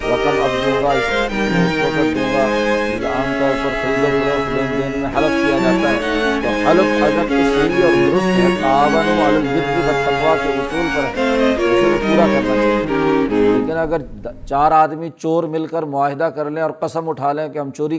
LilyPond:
<<
  \new Staff \with { instrumentName = "violin" } { \time 4/4 \tempo 4 = 140 dis''2 f''4 g''4~ | g''4 gis''2 e''4~ | e''1 | gis''4 a''8 gis''8 fis''4 gis''4~ |
gis''4 f''8 fis''8 gis''4 ais''4 | fis''2 f''2~ | f''4 fis''4 f''8 dis''8 cis''4 | dis''8 cis''8 c''4 ais'4 gis'4 | }
  \new Staff \with { instrumentName = "violin" } { \time 4/4 ais'4 c''4 d''8 c''8 ais'4~ | ais'4 c''2 gis'4~ | gis'1 | cis''2. c''4~ |
c''4 gis'4 cis''2~ | cis''4 c''4 gis'2~ | gis'4 ais'4 c''4 ais'4~ | ais'4 gis'4 g'4 dis'4 | }
  \new Staff \with { instrumentName = "viola" } { \time 4/4 g'4. gis'8 ais'4 dis'4~ | dis'2. cis'4~ | cis'1 | e'2 dis'8 cis'8 dis'4~ |
dis'4 cis'8 dis'8 f'4 fis'8 f'8 | dis'8 cis'8 dis'4 cis'2~ | cis'2 c'4 f'4 | dis'2 cis'4 c'4 | }
  \new Staff \with { instrumentName = "cello" } { \time 4/4 dis'8 d'8 c'4 ais8 gis8 g8 f8 | dis4 gis2 cis'4~ | cis'4 cis2. | cis'4 fis8 gis8 a4 gis4~ |
gis4 cis'4 cis4 fis4 | gis2 cis2 | cis'4 ais4 a4 ais8 gis8 | g4 gis4 dis4 gis,4 | }
>>